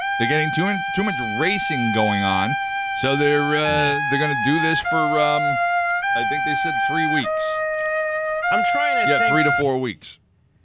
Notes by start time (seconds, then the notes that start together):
0.00 G5
3.63 G#5
4.84 F5
6.02 G5
7.23 D#5
8.42 F5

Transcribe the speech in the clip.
They're getting too much, too much racing going on, so they're uh, they're going to do this for um, I think they said three weeks. I'm trying to Yeah, think. three to four weeks.